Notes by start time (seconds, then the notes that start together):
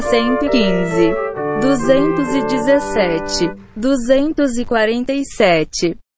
0.00 A#3 F4 D5
0.26 A3
0.45 G3 A#4 E5
0.89 A3 A4 C#5
1.15 G4
1.33 D3 F#4 A4 D5
1.79 E3 G4 C5
2.24 F#3 D4 A4
2.67 G3 G4 B4